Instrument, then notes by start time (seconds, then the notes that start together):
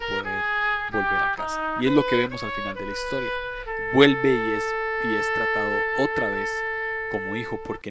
oboe
0.00 A#4
0.24 G#4
0.92 G4
1.37 D#4
1.83 B4
2.30 C#5
2.75 B4
3.66 A4